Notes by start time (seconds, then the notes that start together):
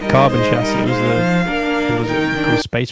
0.00 G3 D#4 A#4 D#5
0.29 G#3 C5
0.59 G3 A#4
0.85 G#3 C5 F5
1.16 F3
1.46 A#3 D4 A#4
2.03 D#3 D#4 G5
2.35 D4